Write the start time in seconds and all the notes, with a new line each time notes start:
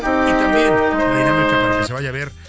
0.00 C4 D#4 G4 D#5
0.49 D#3
0.92 G#3 C5